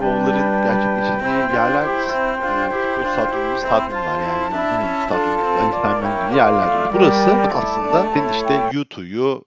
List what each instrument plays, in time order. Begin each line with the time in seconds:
0.00 cello G3, trombone D4, flute B4 G5
1.19 cello C4, trombone E4, flute C5
1.51 cello D4, trombone F4
1.81 cello E4, trombone G4
2.08 cello C4, trombone E4
2.41 cello D4, trombone F4
2.71 cello E4, trombone G4
3.02 cello D4, trombone F4
3.29 cello E4, trombone G4
3.63 cello C4, trombone E4
3.90 trombone F4, cello F4, flute A5
4.22 cello E4
4.51 cello D4, trombone E4, flute E5
4.80 cello C#4
5.08 cello D4, trombone F4, flute A4
5.41 cello C4
5.71 cello A#3, flute D5
6.00 trombone E4, flute C#5 G5
6.30 trombone F4, flute D5 F5
6.65 cello A3
6.90 cello G3, trombone A#4, flute G5
7.52 cello A3, trombone E4, flute A5
7.80 trombone D4
8.13 trombone E4, flute C#5
8.44 flute G5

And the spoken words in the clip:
Bowl'ların gerçekleştiği yerler e, futbol stadyumu stadyumlar yani İnönü Stadyumu işte Ali Sami gibi yerler. Burası aslında senin işte U2'yu,